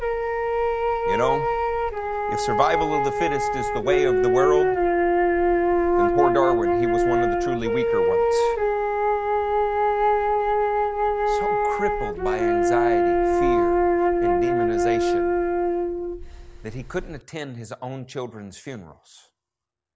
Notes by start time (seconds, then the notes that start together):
0.00 A#4
1.91 G#4
3.82 F#4
4.74 F4
7.64 A#4
8.56 G#4
12.17 F#4
12.38 F4